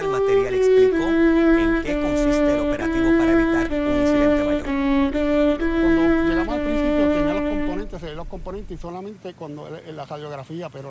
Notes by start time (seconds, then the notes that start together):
0.00 G4
0.49 F#4
0.91 E4
1.86 D4
2.80 E4
3.69 D4
4.65 C#4
5.12 D4
5.59 E4
6.48 D4